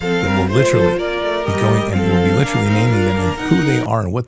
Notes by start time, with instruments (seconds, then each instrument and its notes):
0.00 cello F3, viola C4, violin A4 F5
0.23 cello G3, violin A#4
0.47 cello A3, viola F4, violin C5
0.72 cello F3, violin A4
0.97 cello A#3, violin A#4 D5
1.21 cello A3
1.43 cello G3, viola G4, violin D#5
1.91 cello F3, viola C4, violin A4 F5
2.41 cello A#3, viola D4, violin A#4
2.64 cello C4, viola D#4
2.89 cello D4, viola F4
3.16 cello A#3, viola D4
3.36 viola D#4, cello D#4, violin F#5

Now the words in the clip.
that will literally be going and it will be literally naming them and who they are and what